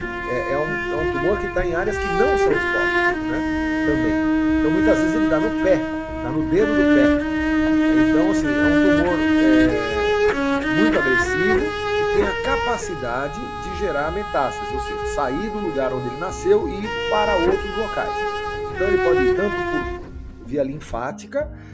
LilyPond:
\new Staff \with { instrumentName = "cello" } { \time 4/4 \tempo 4 = 96 f'2. g'4 | f'4 dis'2.~ | dis'2~ dis'8 d'4 dis'8~ | dis'4. d'4 dis'4 gis'8~ |
gis'8 cis'8 dis'8 f'8 fis'8 gis'4 ais'8~ | ais'8 gis'2.~ gis'8~ | gis'2. ais'4 | gis'2 fis'4 f'4 | }